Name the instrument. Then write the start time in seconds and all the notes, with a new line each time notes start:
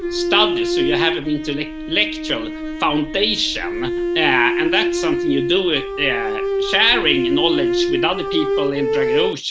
viola
0.00 F4
1.23 D#4
3.62 F4
5.73 G4
6.91 F4
8.12 G4
8.74 A4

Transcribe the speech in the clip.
study. So you have an intellectual foundation. Uh, and that's something you do uh, sharing knowledge with other people in Dragon Rouge.